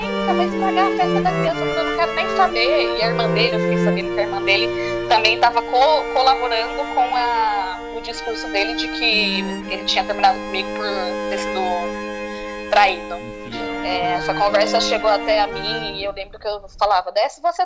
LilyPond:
<<
  \new Staff \with { instrumentName = "violin" } { \time 4/4 \tempo 4 = 120 d''4 cis''4 d''8 e''8 f''4 | e''4 d''4 c''2 | d''2. f''4~ | f''1~ |
f''16 g''2 ais''4 gis''8.~ | gis''1~ | gis''2. f''4 | g''4 f''2 g''4 | }
  \new Staff \with { instrumentName = "violin" } { \time 4/4 ais'4 a'4. cis''8 d''4 | cis''4 d''8 ais'4. a'4 | ais'1~ | ais'1~ |
ais'2.~ ais'16 c''8.~ | c''1~ | c''2. ais'4~ | ais'4 c''4 ais'2 | }
  \new Staff \with { instrumentName = "viola" } { \time 4/4 g'8 f'8 e'4 f'8 g'8 a'4~ | a'8 g'8 f'4 g'4 f'4~ | f'2. d'4~ | d'1~ |
d'16 dis'2.~ dis'8.~ | dis'1~ | dis'2. d'4 | dis'2 d'4 ais4 | }
  \new Staff \with { instrumentName = "cello" } { \time 4/4 g2 f8 e8 d8 d'8 | a4 ais4 e4 f4 | ais,2. ais4~ | ais1~ |
ais16 dis'2 g4 gis8.~ | gis1~ | gis2. ais4 | dis4 gis4 ais4 dis4 | }
>>